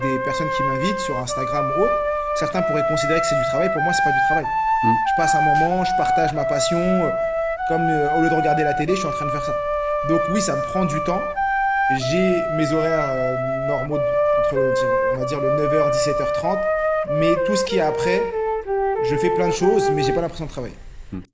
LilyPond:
\new Staff \with { instrumentName = "flute" } { \time 4/4 \tempo 4 = 95 c''2 d''2 | e''2 g''4 a''4 | g''4 fis''4 e''2 | fis''2 d''2~ |
d''2 g''4 e''4~ | e''2 d''4 c''4 | d''2 dis''4 d''8 c''8 | ais'4 a'8 g'8 a'4 g'4 | }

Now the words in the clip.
des personnes qui m'invitent sur Instagram ou autre. Certains pourraient considérer que c'est du travail. Pour moi, c'est pas du travail. Hmm. Je passe un moment, je partage ma passion. Euh, comme euh, au lieu de regarder la télé, je suis en train de faire ça. Donc oui, ça me prend du temps. J'ai mes horaires euh, normaux entre, on va dire, le 9h, 17h30. Mais tout ce qui est après, je fais plein de choses, mais j'ai pas l'impression de travailler. Hmm.